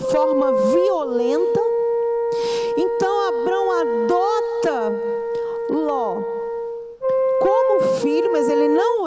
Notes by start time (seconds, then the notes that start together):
0.00 C5
1.00 A#4
7.00 C5
8.00 A#4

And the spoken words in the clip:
forma violenta. Então Abraão adota Ló como filho, mas ele não